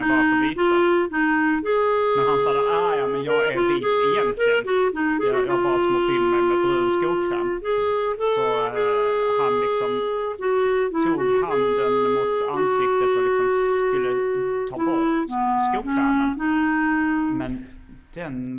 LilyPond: \new Staff \with { instrumentName = "clarinet" } { \time 4/4 \tempo 4 = 110 dis'4 f'4 dis'4 gis'4~ | gis'2 ais'8 f'8 gis'4 | ais'8 fis'8 dis'8 gis'16 fis'16 f'2~ | f'2 gis'4 a'4 |
gis'2. fis'4 | e'8 fis'8 gis'2 fis'4~ | fis'2. e'4 | b4 cis'4 dis'2 | }